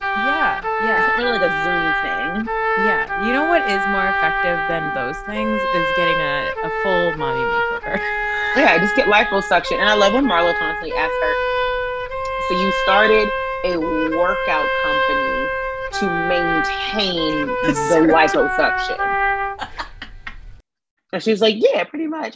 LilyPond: \new Staff \with { instrumentName = "oboe" } { \time 4/4 \tempo 4 = 98 g'4 a'4 g'2 | a'4 g'2.~ | g'8. c''2 a'4 ais'16~ | ais'8. gis'2. c''16~ |
c''8. gis'4 b'2 c''16~ | c''2~ c''8 b'8 c''4~ | c''2 g'2 | c''8 b'8 a'8 g'8 fis'4 g'4 | }